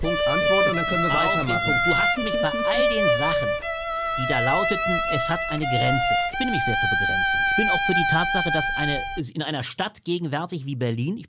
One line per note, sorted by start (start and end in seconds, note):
0.04 0.73 D5
0.73 1.45 E5
1.46 2.16 F5
2.16 3.60 D5
3.62 5.61 E5
5.61 6.32 F5
6.32 9.20 G5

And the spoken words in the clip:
Punkt antworten und dann können wir Auf den weitermachen. Punkt. Du hast mich bei all den Sachen, die da lauteten, es hat eine Grenze. Ich bin nämlich sehr für Begrenzung. Ich bin auch für die Tatsache, dass eine in einer Stadt gegenwärtig wie Berlin, ich